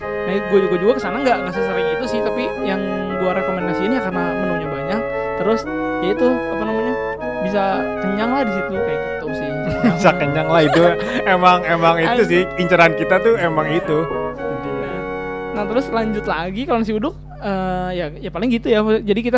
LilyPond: <<
  \new Staff \with { instrumentName = "trumpet" } { \time 4/4 \tempo 4 = 117 dis''2 f''4 g''4 | gis''2 e''4 fis''4 | gis''4 e''2 fis''4 | gis''4 a''4 gis''4. fis''8 |
f''4 fis''4 gis''8 fis''8 f''4~ | f''4 dis''2 fis''4 | e''4 dis''4 e''8 dis''8 cis''4 | fis''1 | }
  \new Staff \with { instrumentName = "horn" } { \time 4/4 c''2 cis''2 | c''4 dis''4 cis''4 c''8 cis''8 | dis''4 cis''2 b'4~ | b'4 cis''4 dis''2 |
cis''2 dis''4. cis''8~ | cis''4 c''2. | cis''4 c''4 cis''4 gis'4 | cis''8 b'8 ais'2. | }
  \new Staff \with { instrumentName = "trombone" } { \time 4/4 gis'2. ais'4 | dis'4 gis'2 a'4 | gis'2 a'4 fis'4 | e'2 dis'4 gis'4~ |
gis'4 ais'4 gis'2~ | gis'1~ | gis'2~ gis'8 fis'8 e'8 dis'8 | cis'1 | }
  \new Staff \with { instrumentName = "tuba" } { \time 4/4 gis2 cis'8 c'8 ais4 | gis4 c'4 cis'4 dis'8 cis'8 | c'4 cis'2 dis'4 | e'4 a4 b4 c'4 |
cis'4 ais4 c'4 cis'4 | cis4 gis2. | cis'4 gis4 cis4 cis'8 b8 | ais8 gis8 fis2. | }
>>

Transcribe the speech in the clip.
nah gue juga juga ke sana nggak nggak sesering itu sih tapi yang gua rekomendasiin ya karena menunya banyak terus ya itu apa namanya bisa kenyang lah di situ kayak gitu sih Bisa kenyang lah itu. emang emang itu sih inceran kita tuh emang Iya. itu intinya. nah nah terus lanjut lagi kalau nasi uduk eh, ya ya paling gitu ya jadi kita